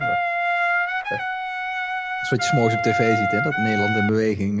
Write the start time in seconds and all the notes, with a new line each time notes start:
0.00 F5
0.87 F#5
1.04 G#5
1.18 F#5
2.38 F5
3.51 F#5